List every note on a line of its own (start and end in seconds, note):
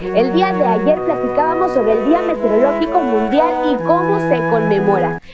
0.00 0.94 F#3
0.00 2.35 F#4
0.00 0.95 A#4
0.00 0.94 C#5
0.94 1.88 B2
0.94 2.84 B4
0.94 2.36 D#5
1.93 2.34 A3
2.34 2.81 G#3
2.34 3.30 E4
2.34 2.86 E5
2.84 3.32 A3
2.84 3.31 C#5
2.84 3.78 F#5
3.31 3.78 B3
3.31 3.80 D#4
3.31 4.70 B4
3.78 5.18 E3
3.78 4.73 E4
3.78 5.18 G#5
4.70 5.18 B3
4.70 5.18 G#4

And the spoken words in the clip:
El día de ayer platicábamos sobre el Día Meteorológico Mundial y cómo se conmemora,